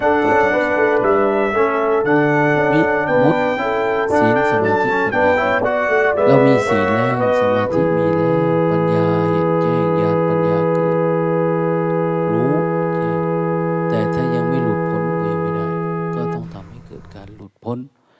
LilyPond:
<<
  \new Staff \with { instrumentName = "trumpet" } { \time 4/4 \tempo 4 = 117 fis''2 e''2 | fis''2 g''2 | fis''8 g''8 a''4 g''4 fis''4 | e''2 dis''4 e''4~ |
e''1~ | e''1~ | e''1~ | e''1 | }
  \new Staff \with { instrumentName = "horn" } { \time 4/4 a'4 b'2 a'4~ | a'2 b'4 a'4~ | a'2 b'8 cis''8 d''4~ | d''4 cis''4 b'2~ |
b'1~ | b'1~ | b'1~ | b'1 | }
  \new Staff \with { instrumentName = "trombone" } { \time 4/4 d'2. cis'4 | d'2. e'4 | d'4. cis'8 d'8 e'8 fis'4 | b4 fis'2 gis'4~ |
gis'1~ | gis'1~ | gis'1~ | gis'1 | }
  \new Staff \with { instrumentName = "tuba" } { \time 4/4 d'8 cis'8 b8 a8 g4 a4 | d4 cis'4 b4 cis'4 | d'4 fis4 b4. a8 | gis4 ais4 b4 e4~ |
e1~ | e1~ | e1~ | e1 | }
>>